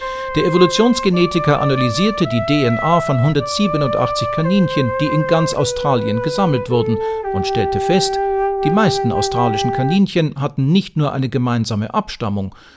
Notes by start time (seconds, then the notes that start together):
0.00 C5
1.12 D5
2.23 E5
3.37 D5
4.43 C5
5.56 B4
6.67 A4
7.23 G4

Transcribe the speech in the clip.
Der Evolutionsgenetiker analysierte die DNA von 187 Kaninchen, die in ganz Australien gesammelt wurden, und stellte fest, die meisten australischen Kaninchen hatten nicht nur eine gemeinsame Abstammung,